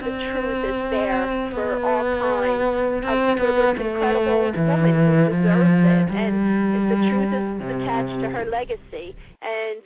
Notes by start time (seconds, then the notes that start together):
0.00 C4
1.51 B3
3.02 C4
3.37 B3
3.77 A3
4.56 E3
5.31 F3
6.09 G3
7.59 C3